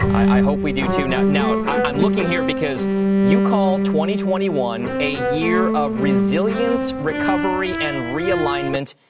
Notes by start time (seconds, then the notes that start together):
0.00 G3
0.85 F#3
1.12 G3
1.38 A3
1.69 B3
1.93 G3
2.22 C4
2.76 G3
4.86 C4
5.16 B3
5.41 A3
5.96 G3
6.53 C4
7.10 D4
7.65 E4
8.18 F4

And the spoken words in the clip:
I, I hope we do too. Now, now I, I'm looking here because you call 2021 a year of resilience, recovery, and realignment.